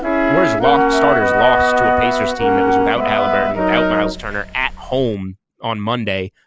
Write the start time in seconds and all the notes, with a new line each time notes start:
0.00 C#4 E4 G#4 E5
0.59 A#3 C#4 F#4 F#5
0.91 E5
1.18 B3 D#5
2.03 E5
2.35 A#3 C#4 F#5
2.95 G#3 B3 B4 E5
3.53 F#3 D#4 A#4 D#5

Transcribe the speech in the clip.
Warriors lost, starters lost to a Pacers team that was without Halliburton, without Myles Turner at home on Monday